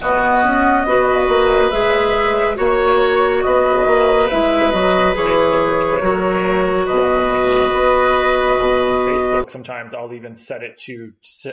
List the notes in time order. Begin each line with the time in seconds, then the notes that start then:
0.00 B3 F#4 D#5
0.43 C#4
0.85 B3 F#4 B4
1.28 A#3
1.70 G#3 G#4 E5
2.55 A#3 F#4 C#5
3.42 B3 B4 D#5
3.86 A#3
4.30 G#3 E4 E5
4.71 F#3 F#4 D#5
5.13 E3 G#4 C#5
5.99 F#3 F#4 A#4
6.85 B2 B4 D#5
7.72 B3
8.59 B2